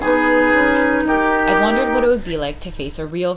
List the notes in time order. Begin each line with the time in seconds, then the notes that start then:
0.00 B3 D#4 G#4 B4
0.53 C#4
1.04 D#4 G4 A#4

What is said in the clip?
off like I usually do. I've wondered what it would be like to face a real